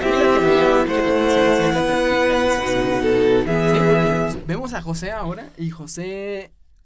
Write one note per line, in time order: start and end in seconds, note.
0.00 0.41 C4
0.00 2.61 E4
0.00 0.86 G4
0.00 0.87 E5
0.41 0.85 B3
0.86 1.72 A3
0.86 1.73 C5
0.86 3.46 F#5
1.72 2.59 B3
1.72 3.01 B4
2.61 3.45 B2
2.61 3.48 D#4
3.01 3.45 A4
3.45 4.32 E3
3.45 4.35 B3
3.45 4.33 G#4
3.45 4.33 E5